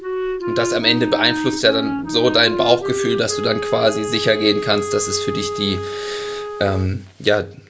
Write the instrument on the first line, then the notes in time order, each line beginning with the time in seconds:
clarinet
0.00 F#4
0.39 F4
0.80 D#4
1.62 C#4
2.03 D#4
2.42 F4
2.80 G4
3.27 G#4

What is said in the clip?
Und das am Ende beeinflusst ja dann so dein Bauchgefühl, dass du dann quasi sicher gehen kannst, dass es für dich die, ähm, ja,